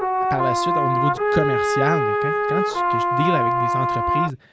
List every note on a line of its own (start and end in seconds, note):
0.00 0.38 F#4
0.38 1.16 F4
1.17 2.72 G#4
2.73 4.29 F4